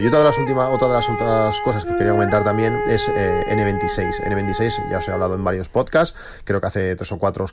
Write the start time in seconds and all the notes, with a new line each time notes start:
0.00 A#4
0.45 G#4
1.83 F4
2.27 G#4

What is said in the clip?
Y otra de las últimas, otra de las otras cosas que quería comentar también es eh, N26. N26 ya os he hablado en varios podcasts, creo que hace tres o cuatro os